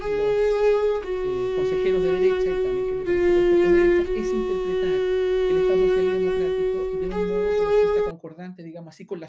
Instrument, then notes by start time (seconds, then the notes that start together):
viola
0.00 G#4
1.03 F#4
3.06 F4
4.05 F#4
7.11 G#4